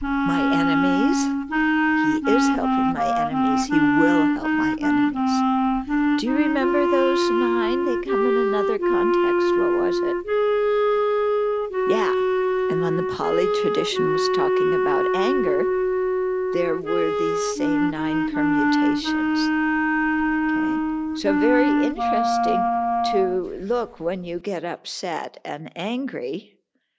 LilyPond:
\new Staff \with { instrumentName = "clarinet" } { \time 4/4 \tempo 4 = 82 cis'2 dis'4 cis'8 c'8 | ais8 c'8 d'4 dis'8 d'8 c'4 | d'8 dis'8 f'2 g'4 | f'2 gis'2 |
fis'2 gis'4 fis'4~ | fis'2. gis'4 | d'8 dis'8 d'4 dis'2~ | dis'4 d'4 ais2 | }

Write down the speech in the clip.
my enemies. He is helping my enemies. He will help my enemies. Do you remember those nine? They come in another context. What was it? Yeah. And when the Pali tradition was talking about anger, there were these same nine permutations. Okay. So very interesting to look when you get upset and angry.